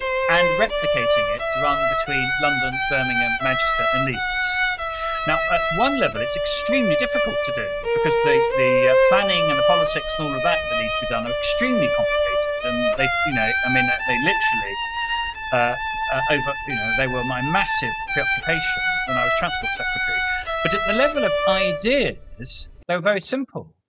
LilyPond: \new Staff \with { instrumentName = "violin" } { \time 4/4 \tempo 4 = 88 c''4 d''4 e''4 fis''4 | g''4 e''4 fis''4 e''4~ | e''4 d''2~ d''8 ais'8~ | ais'8 c''4 d''4 dis''4.~ |
dis''8 d''2 dis''8 f''8 g''8~ | g''8 a''4 ais''4 a''4.~ | a''8 g''8 a''4. g''8 fis''4 | e''8 fis''16 g''16 fis''4 e''4 d''4 | }